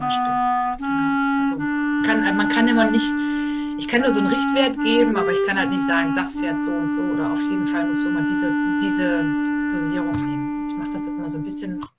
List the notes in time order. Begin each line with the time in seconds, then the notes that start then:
0.00 B3
0.79 C#4
1.56 D4
3.96 C#4
4.74 D4
5.12 G4
5.50 C#4
6.32 D4